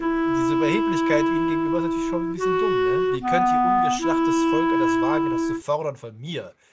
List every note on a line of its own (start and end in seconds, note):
0.00 2.37 E4
2.37 3.17 F#4
3.20 3.99 B3
3.99 5.59 E4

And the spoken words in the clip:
diese Überheblichkeit ihnen gegenüber ist natürlich schon ein bisschen dumm, ne? Wie könnt ihr ungeschlachtes Volk etwas wagen, das zu fordern von mir?